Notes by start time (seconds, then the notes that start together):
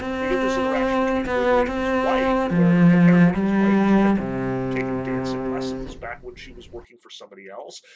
0.00 C4
1.26 B3
1.66 C4
2.50 F3
3.34 G3
4.18 C3